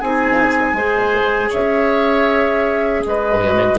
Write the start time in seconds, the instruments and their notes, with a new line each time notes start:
0.00 bassoon C4, clarinet D#4, oboe G#4, flute G#5
0.73 bassoon G#3, clarinet G#4, oboe C5
1.49 bassoon C#4, oboe C#5, flute E5
3.05 bassoon G#3, oboe B4, flute D#5
3.42 clarinet F#4